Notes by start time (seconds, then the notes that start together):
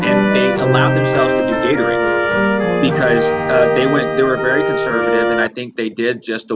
0.00 G3 D4 B4 D5
0.28 D#4
0.44 F4
0.56 C3 D#4 G4 C5
1.18 C4
1.50 A4
1.72 A#3 F4 A#4 D5
2.02 G#3
2.32 G3 A#3
2.59 F3 G#4
2.89 D#3 G4 D#5
4.34 G4 A#4
4.90 A#3 F4 D5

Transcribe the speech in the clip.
And they allowed themselves to do Gatorade because uh, they went they were very conservative and i think they did just the